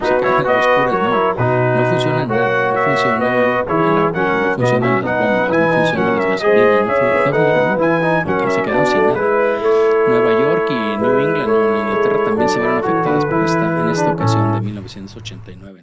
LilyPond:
<<
  \new Staff \with { instrumentName = "trumpet" } { \time 4/4 \tempo 4 = 131 b'8 cis''8 dis''4 cis''4 b'4~ | b'4 fis''4 e''4 dis''4 | cis''4 fis''4 dis''8 e''8 fis''4 | gis''4 fis''8 e''8 dis''4 e''4 |
fis''4 gis''4 fis''8 e''8 d''4 | b'4 cis''2. | b'4 cis''2 d''4 | cis''8 b'2~ b'8 a'4 | }
  \new Staff \with { instrumentName = "horn" } { \time 4/4 fis'4 b'4 ais'4 fis'4~ | fis'4 cis''2 b'4 | gis'4 ais'4 fis'4 b'4~ | b'4 ais'4 c''4 cis''4 |
b'2 ais'4 fis'4 | b'4 a'2. | b'4 a'2.~ | a'2 gis'4 e'4 | }
  \new Staff \with { instrumentName = "trombone" } { \time 4/4 dis'8 e'8 fis'4. e'8 dis'4~ | dis'4 fis'2. | e'4 cis'4 b8 cis'8 dis'4 | e'8 dis'8 cis'4 gis'2 |
dis'4 e'8 dis'8 cis'4 d'4 | e'1~ | e'2. d'8 e'8 | fis'4 e'4. d'8 cis'4 | }
  \new Staff \with { instrumentName = "tuba" } { \time 4/4 b2 fis4 b,4~ | b,4 ais2 b4 | e4 fis4 b,4 b4 | e4 fis4 gis4 cis'8 b8 |
a8 b8 e4 fis4 b8 a8 | gis4 a2. | gis4 a4 gis4 fis4 | e8 d8 e2 a,4 | }
>>